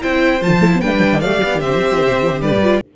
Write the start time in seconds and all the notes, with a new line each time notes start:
0.00 C4 E4 C5 G5
0.40 F3 F4 A5
0.60 E4
0.80 G3 D4 B4 G5
1.19 A3 G4 D5 F5
1.43 B3
1.60 C4 C5 E5
2.40 G3 B4 D5
2.62 F4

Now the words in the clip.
Usted tiene que saber que como hijo de Dios, mire,